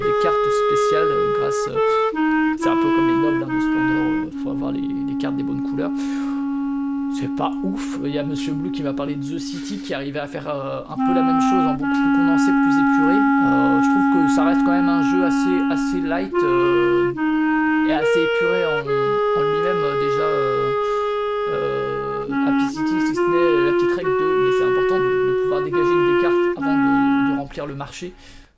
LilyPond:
\new Staff \with { instrumentName = "clarinet" } { \time 4/4 \tempo 4 = 70 gis'2 a'8 dis'8 e'4 | dis'4 cis'2.~ | cis'1~ | cis'8. c'4 cis'2~ cis'16~ |
cis'2. f'4 | dis'4 ais'4 gis'2~ | gis'2 cis'8 dis'8 f'4 | fis'2 f'4 cis'4 | }